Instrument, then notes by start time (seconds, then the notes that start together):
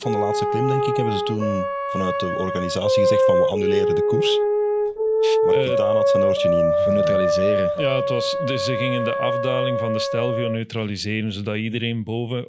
horn
0.02 G#4
1.39 C#5
2.82 C5
3.51 G#4
4.95 A4
5.66 C#5
6.36 D5
7.76 C#5